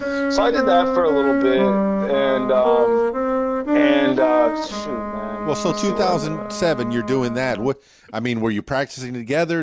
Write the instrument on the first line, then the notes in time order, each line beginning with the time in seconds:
bassoon
0.00 C#4
0.54 C4
1.04 C#4
1.56 G3
2.10 G#3
2.62 A#3
3.12 C4
3.65 D4
4.15 D#4
4.70 G#3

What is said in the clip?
so I did that for a little bit, and um, and uh, shoot, man. Well, so Let's see what I'm, uh, 2007, you're doing that. What I mean, were you practicing together?